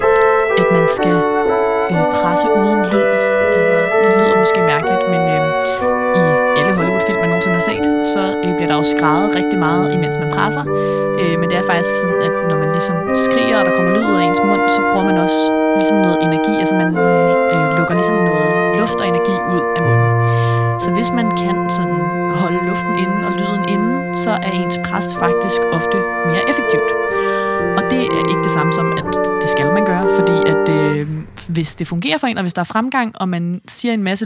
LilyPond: <<
  \new Staff \with { instrumentName = "trumpet" } { \time 4/4 \tempo 4 = 62 e''4 fis''2 e''4~ | e''4 fis''4 d''4 e''4 | fis''2. d''4~ | d''4. dis''4 f''4 g''8~ |
g''4. f''4 dis''4 d''8~ | d''4. c''2~ c''8~ | c''2 d''2~ | d''4 c''4 d''4 ais'4 | }
  \new Staff \with { instrumentName = "horn" } { \time 4/4 c''8 b'8 a'4 d''2~ | d''4 cis''4 b'4 a'4~ | a'2. b'4~ | b'4. c''4 ais'4.~ |
ais'4. c''4 a'4 ais'8~ | ais'4. a'2~ a'8~ | a'2 ais'2~ | ais'2 a'4 g'4 | }
  \new Staff \with { instrumentName = "trombone" } { \time 4/4 a'8 g'8 fis'8 e'8 d'4 b'4 | a'4 fis'2 e'4 | d'1~ | d'8 g'2 f'4 dis'8~ |
dis'4. c'4 f'4.~ | f'1~ | f'1 | g'2 d'2 | }
  \new Staff \with { instrumentName = "tuba" } { \time 4/4 a4 d'8 cis'8 b8 a8 g8 gis8 | a4 ais4 b4 cis'4 | d'2 d4 g4~ | g4. c'4 d'4 dis'8~ |
dis'4. a4 f4 ais8~ | ais8 ais,4 f2~ f8~ | f2 ais4. a8 | g8 f8 e4 fis4 g4 | }
>>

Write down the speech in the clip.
at man skal øh, presse uden lyd. Altså, det mm. lyder måske mærkeligt, men øh, i alle Hollywood-film, man nogensinde har set, så øh, bliver der jo skrevet rigtig meget, imens man presser. Øh, men det er faktisk sådan, at når man ligesom skriger, og der kommer lyd ud af ens mund, så bruger man også ligesom noget energi, altså man øh, lukker ligesom noget luft og energi ud af munden. Så hvis man kan sådan holde luften inde og lyden inde, så er ens pres faktisk ofte mere effektivt. Og det er ikke det samme som, at det skal man gøre, fordi at øh, hvis det fungerer for en, og hvis der er fremgang, og man siger en masse